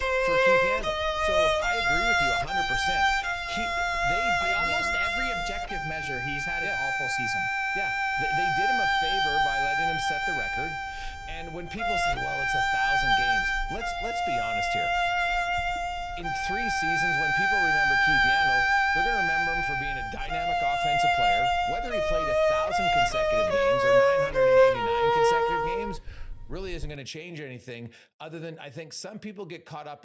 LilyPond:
\new Staff \with { instrumentName = "violin" } { \time 4/4 \tempo 4 = 74 c''4 dis''4 f''4 g''4 | f''2. g''4~ | g''1~ | g''2~ g''8 f''8 g''4~ |
g''4 f''2. | g''1~ | g''4 f''2 dis''4 | f''8 dis''8 cis''4 c''8 ais'4. | }